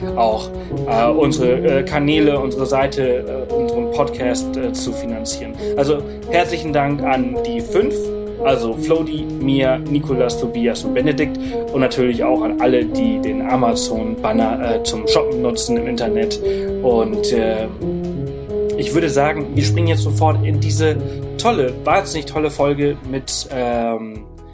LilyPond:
\new Staff \with { instrumentName = "tuba" } { \time 4/4 \tempo 4 = 86 fis4 cis8 dis8 f8 fis8 gis4~ | gis4 ais4 c'4 cis'4 | gis4 ais4 c'8 ais8 gis4 | ais8 dis2 ais4 c'8~ |
c'8 ais4 dis'4 c'4 b8~ | b8 c'8 ais8 a4 ais8 gis8 g8~ | g8 gis8 fis8 f8 cis8 gis4. | gis,2 cis2 | }